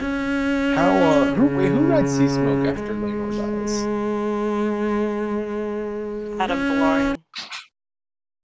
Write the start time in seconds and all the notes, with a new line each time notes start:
0.00 C#4
1.38 C#3
2.75 G#3
6.47 C#4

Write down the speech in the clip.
How uh who wait who rides Seasmoke after Laenor dies? Addam Velaryon.